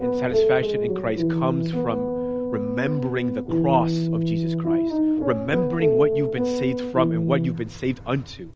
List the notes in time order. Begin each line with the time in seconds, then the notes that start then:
0.00 B3
0.31 A3
0.61 G#3
0.87 F#3
1.16 E3
1.73 B3
3.49 E3
4.64 E4
4.90 D#4
5.20 C#4
5.51 B3
5.79 A3
6.36 B3
6.94 E3